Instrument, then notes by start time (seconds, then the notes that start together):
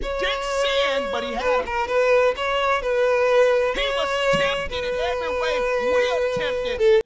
violin
0.02 C#5
1.39 B4
1.66 A#4
1.87 B4
2.36 C#5
2.82 B4
3.75 C#5
4.69 B4
6.78 A4